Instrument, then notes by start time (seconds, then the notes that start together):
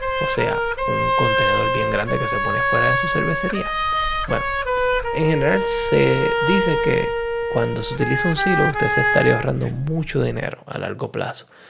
oboe
0.00 C5
0.37 A#4
0.76 C5
2.06 C#5
3.53 D#5
4.28 C#5
4.65 B4
5.03 A#4
7.98 G#4
8.35 G4
8.73 G#4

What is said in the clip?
o sea, un contenedor bien grande que se pone fuera de su cervecería. Bueno, en general se dice que cuando se utiliza un silo usted se estaría ahorrando mucho dinero a largo plazo,